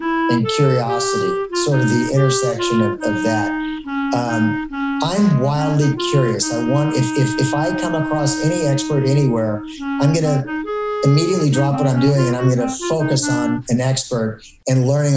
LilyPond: \new Staff \with { instrumentName = "clarinet" } { \time 4/4 \tempo 4 = 141 e'4 a'4 g'4. f'8 | dis'4 g'4 f'4 dis'4~ | dis'4 cis'4 dis'4 cis'4 | gis4 cis'8 dis'8 f'4 dis'4~ |
dis'1~ | dis'2. cis'4 | c'8 dis'8 gis'2 dis'8 c'8 | cis'8 f'8 fis'8 c'8 f'8 dis'8 d'4 | }